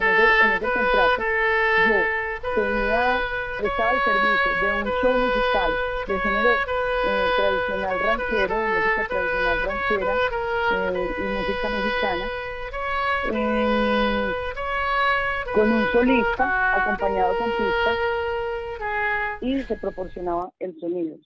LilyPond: \new Staff \with { instrumentName = "oboe" } { \time 4/4 \tempo 4 = 99 a'4 b'4 a'2 | b'2 cis''2 | b'2 cis''4 b'4~ | b'4 cis''8 b'8 a'4 b'4 |
cis''8 b'8 ais'4 b'2~ | b'4 cis''4 b'2 | cis''4. b'4 ais'8 fis'4 | ais'2. gis'4 | }